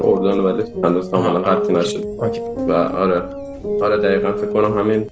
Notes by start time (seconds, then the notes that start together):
0.00 A#3
0.74 F#3
1.45 G#3
2.19 A#3
2.55 C4
2.89 C#4
3.62 G#3